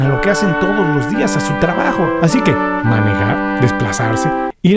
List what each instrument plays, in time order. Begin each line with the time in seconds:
0.00 bassoon D3, clarinet D4, oboe F#4, flute A4
1.12 bassoon G3, oboe G4, flute B4
1.69 bassoon F#3, clarinet E4, flute C5
2.00 bassoon E3
2.25 bassoon F#3, clarinet D4, oboe A4, flute D5
2.83 bassoon G3, oboe G4, flute B4
3.97 bassoon C4, clarinet E4, flute G4